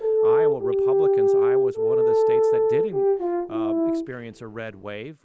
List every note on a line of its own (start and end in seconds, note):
0.00 0.58 A4
0.59 1.74 G4
1.74 2.90 A4
2.92 3.19 G4
3.19 3.48 F4
3.50 4.08 E4